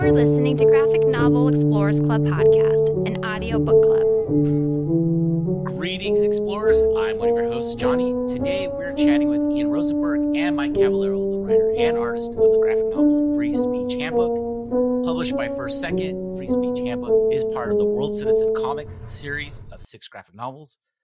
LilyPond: \new Staff \with { instrumentName = "tuba" } { \time 4/4 \tempo 4 = 102 d4 a4 d2 | a4 fis4 d16 a4 d8.~ | d16 e4 fis4 gis4 a8.~ | a16 ais4 b4 cis'4 d'8.~ |
d'2~ d'16 g4~ g16 a8 | ais4 a4 d'4 b4 | ais4 b4 cis'4 fis4 | b4 a4 gis4 a4 | }